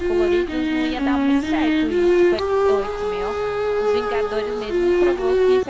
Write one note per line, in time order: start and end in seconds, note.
0.00 0.47 F4
0.48 0.95 D#4
0.98 1.42 C#4
1.42 1.89 D#4
1.90 2.37 F4
2.37 2.82 G4
2.82 4.69 G#4
4.69 5.16 F4
5.18 5.63 F#4